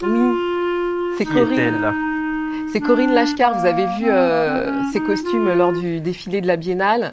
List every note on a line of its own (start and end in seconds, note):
0.00 1.21 F4
1.21 2.76 D#4
2.77 3.39 D4
3.39 3.99 A#3
3.99 4.28 C4
4.28 4.44 A#3
4.45 4.61 C4
4.61 4.91 C#4
4.91 5.21 D#4
5.21 5.83 F4